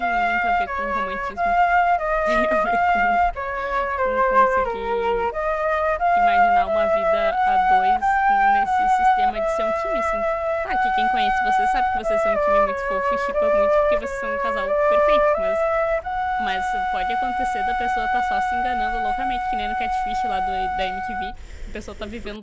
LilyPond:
\new Staff \with { instrumentName = "flute" } { \time 4/4 \tempo 4 = 90 f''4 cis''4 f''4 dis''4 | f''4 cis''4 c''4 ais'4 | dis''4 f''4 e''4 fis''4 | g''4 fis''4 e''2 |
fis''2 e''8 d''8 cis''4 | d''4 cis''4 d''4 e''4 | fis''1~ | fis''1 | }